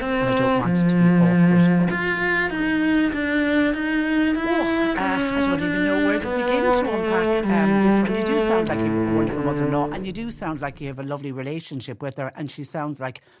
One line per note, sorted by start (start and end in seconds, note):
0.00 0.62 C4
0.64 1.88 F3
1.90 2.50 F4
2.50 3.12 D#4
3.13 3.74 D4
3.74 4.35 D#4
4.35 4.97 E4
4.98 5.59 C#4
5.59 6.21 D4
6.23 6.85 B3
6.85 7.43 A3
7.43 8.05 G3
8.07 8.67 A3
8.67 9.28 A2
9.31 9.93 D3